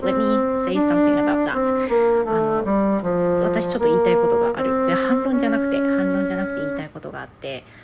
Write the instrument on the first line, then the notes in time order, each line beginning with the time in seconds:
bassoon
0.00 C4
0.73 D4
1.53 C4
1.88 A#3
2.24 A3
2.64 G3
3.02 F3
3.78 A#3
4.56 C4
5.30 C#4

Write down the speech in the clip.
Let me say something about that. あの私ちょっと言いたいことがあるで反論じゃなくて反論じゃなくて言いたいことがあって